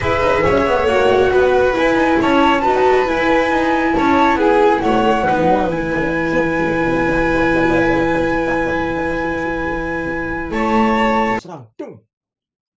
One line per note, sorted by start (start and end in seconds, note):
0.00 0.20 E4
0.00 0.87 G#4
0.00 0.43 B4
0.00 0.86 E5
0.20 0.42 D#4
0.45 0.66 C#4
0.45 1.32 C#5
0.66 0.87 B3
0.86 1.31 A#3
0.86 1.73 F#4
0.86 1.73 F#5
1.31 1.74 B3
1.31 2.19 B4
1.73 2.61 E4
1.73 1.94 E4
1.73 2.20 G#5
1.94 2.16 D#4
2.20 2.65 C#4
2.20 2.60 C#5
2.20 3.08 A5
2.60 3.08 D#4
2.60 3.05 F#4
2.60 3.92 B4
3.05 5.24 E4
3.05 3.50 E4
3.05 3.94 G#5
3.50 3.94 D#4
3.94 4.35 C#4
3.94 4.38 C#5
3.94 4.38 A5
4.35 4.79 B3
4.35 4.82 G#4
4.35 4.80 G#5
4.80 5.27 A3
4.80 5.26 C#5
4.80 5.68 F#5
5.26 5.70 B3
5.26 5.69 D#4
5.26 10.53 B4
5.69 10.50 E3
5.69 11.39 E4
5.69 10.51 G#5
10.50 11.38 A3
10.50 11.39 C#5
10.50 11.39 A5